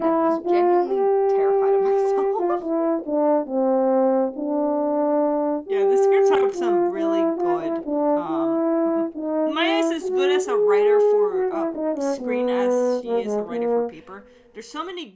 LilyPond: \new Staff \with { instrumentName = "horn" } { \time 4/4 \tempo 4 = 138 e'4 f'4 g'2~ | g'4. f'8 e'4 d'4 | c'2 d'2~ | d'4 g'2 f'4 |
e'4 f'8 e'8 d'4 e'4~ | e'4 dis'4 e'4 fis'4 | gis'2 fis'8 e'8 dis'8 cis'8 | b2 ais8 gis8 ais4 | }